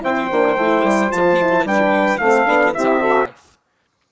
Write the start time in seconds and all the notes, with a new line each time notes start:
0.00 C4 E4 C5 G5
0.31 A#3 D4
0.56 A3 E4
0.83 G3
1.10 F3 F4 A5
1.40 E4
1.64 G3 D4 B4 G5
2.18 A3 C4 A4 F5
2.45 B3 D4
2.74 C4 E4 G4 E5
2.99 F#4 A4